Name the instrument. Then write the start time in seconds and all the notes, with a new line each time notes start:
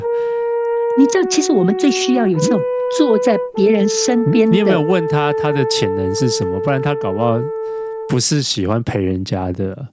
horn
0.00 A#4
1.16 F#4
2.34 B4
3.54 A4